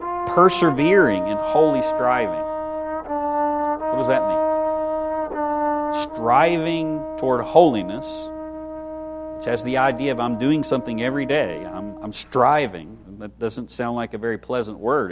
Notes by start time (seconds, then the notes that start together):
0.00 F4
0.76 D#4
3.04 D4
3.78 D#4
5.32 D4
6.07 D#4